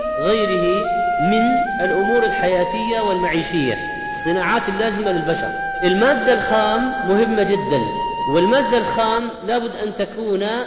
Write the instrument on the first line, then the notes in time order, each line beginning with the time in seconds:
flute
0.00 D#5
0.83 F5
1.65 G5
2.48 A#5
3.34 G#5
5.02 G5
7.52 A#5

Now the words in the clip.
غيره من الأمور الحياتية والمعيشية الصناعات اللازمة للبشر. المادة الخام مهمة جدا والمادة الخام لابد أن تكون